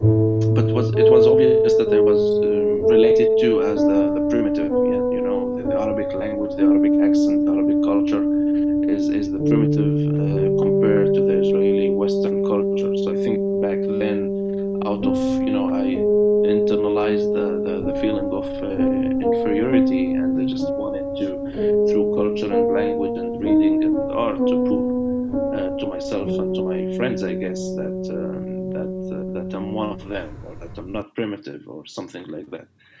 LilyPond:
\new Staff \with { instrumentName = "tuba" } { \time 4/4 \tempo 4 = 64 a,4 a4 gis4 a4 | d'4 b4 cis'4 d'4~ | d'2 d4 g4~ | g1 |
c'4 gis2 cis'4 | c'8 ais8 c'4 cis'4 gis4 | ais4 dis'8 cis'8 b4 cis'4 | fis1 | }